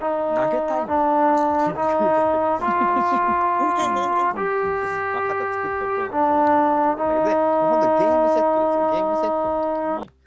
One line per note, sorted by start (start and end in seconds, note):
0.00 0.87 D#4
0.87 1.74 D4
1.75 2.60 D#4
2.60 4.34 F4
4.36 6.10 G4
6.11 6.97 D4
6.97 10.01 D#4